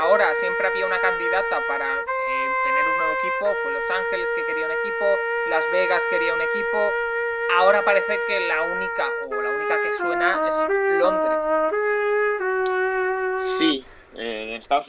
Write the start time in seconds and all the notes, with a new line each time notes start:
0.00 A#4
2.07 C5
3.45 A#4
9.31 G#4
9.99 F4
10.34 D#4
10.68 G4
11.03 D#4
11.71 G#4
12.39 F#4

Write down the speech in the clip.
ahora siempre había una candidata para eh, tener un nuevo equipo, fue Los Ángeles que quería un equipo, Las Vegas quería un equipo, ahora parece que la única, o la única que suena es Londres. Sí, eh, en Estados